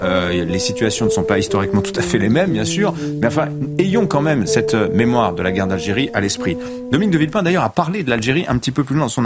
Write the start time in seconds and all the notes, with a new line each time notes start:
0.00 C4
0.48 B3
0.98 A3
1.48 G3
1.94 F3
2.46 E3
2.95 D3
3.90 G3
4.45 A3
5.41 A#3
6.36 B3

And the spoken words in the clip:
Euh, les situations ne sont pas historiquement tout à fait les mêmes, bien sûr. Mais enfin, ayons quand même cette mémoire de la guerre d'Algérie à l'esprit. Dominique de Villepin, d'ailleurs, a parlé de l'Algérie un petit peu plus loin dans son